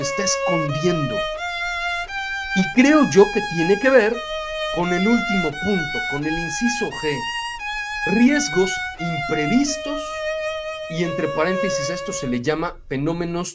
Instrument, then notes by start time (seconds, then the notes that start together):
violin
0.00 C#5
0.68 D#5
1.37 F5
2.08 G5
2.75 G#5
4.13 D#5
4.82 F5
5.52 F#5
6.22 G#5
6.90 A#5
7.59 G#5
8.27 F#5
8.98 F5
9.66 D#5
11.03 C#5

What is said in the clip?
está escondiendo. Y creo yo que tiene que ver con el último punto, con el inciso G, riesgos imprevistos y entre paréntesis esto se le llama fenómenos